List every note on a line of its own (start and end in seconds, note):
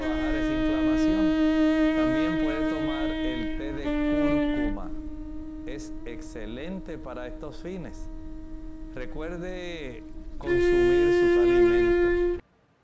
0.00 3.81 D#4
3.84 4.77 D4
4.77 10.46 D#4
10.46 12.37 F4